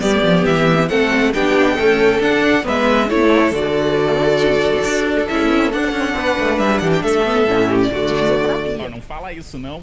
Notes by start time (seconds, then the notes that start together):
0.00 G3 B3 G4 D5
0.23 F3
0.45 E3 E5
0.88 A3 C4 A4 F#5
1.33 B3 D4 G4 G5
1.74 A3 C#4 A4
2.19 D4 F#5
2.62 G#3 B3 B4 E5
3.09 A3 E4 A4 C#5
3.51 D3 F#4 D5
4.84 D4
5.27 C#4 E4 E5
5.71 D4 F#5
5.92 C#4
6.16 B3 B4
6.38 A3
6.58 G3 E5
6.78 E3 G4 F#5
6.93 G5
7.02 A3 A4 E5
7.24 B3
7.45 A2 C#4
7.68 G4
7.82 D5
7.90 D3 A3 F#4